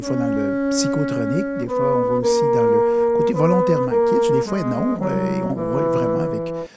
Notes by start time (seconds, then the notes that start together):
0.00 C#4
1.67 B3
2.22 A#3
3.33 B3
3.89 A#3
4.44 G#3
4.99 F#3
5.54 E3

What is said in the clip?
fois dans le psychotronique, des fois, on va aussi dans le côté volontairement kitsch, des fois, non. euh, et on va vraiment avec